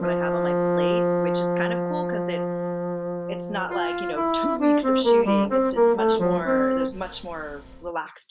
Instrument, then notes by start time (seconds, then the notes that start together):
bassoon
0.00 F3
3.70 F4
4.15 E4
4.59 D4
4.82 C4
5.03 A#3
5.24 G3
5.49 C4
5.75 A#3
5.96 A3
6.18 F3
6.45 C4